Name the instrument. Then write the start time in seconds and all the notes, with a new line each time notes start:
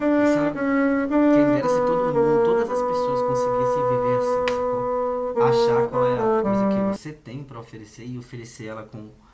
bassoon
0.00 D4
0.54 C#4
1.09 D4
1.60 B3
2.13 A#3
2.66 B3
5.34 A#3
5.91 B3
6.16 A3
6.43 G3